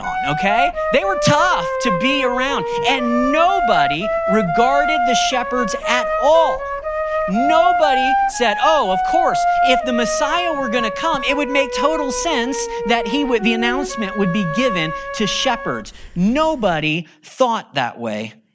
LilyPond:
\new Staff \with { instrumentName = "flute" } { \time 4/4 \tempo 4 = 121 fis''4 f''8 dis''8 d''4 c''4~ | c''4 ais'4 d''4 f''4 | e''4 f''4.~ f''16 cis''4 dis''16~ | dis''8. c''8 cis''8 dis''4 f''4 g''16~ |
g''8. gis''4 fis''4 f''4 dis''16~ | dis''8. cis''2 b'4~ b'16~ | b'8. ais'2~ ais'16 fis'4 | cis''1 | }